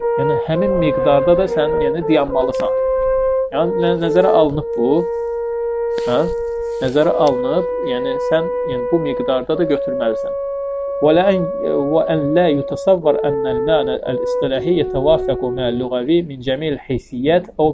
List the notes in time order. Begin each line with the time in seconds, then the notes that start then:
0.00 A#4
0.52 C5
1.47 A#4
2.00 A4
2.28 B4
2.50 C5
3.51 A#4
4.00 A4
4.51 A#4
6.99 B4
9.51 C#5
13.01 A4
14.02 B4
14.51 F#4